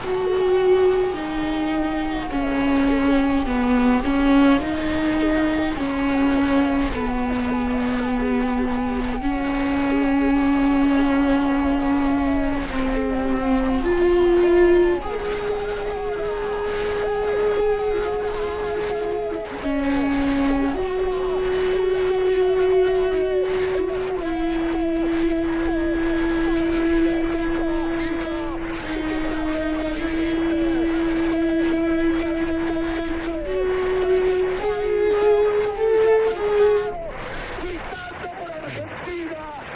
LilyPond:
\new Staff \with { instrumentName = "viola" } { \time 4/4 \tempo 4 = 52 fis'4 dis'4 cis'4 b8 cis'8 | dis'4 cis'4 b2 | cis'2. c'4 | f'4 gis'2.~ |
gis'4 cis'4 fis'2~ | fis'4 e'2.~ | e'4 dis'4 e'2~ | e'4 fis'4 gis'4 a'8 gis'8 | }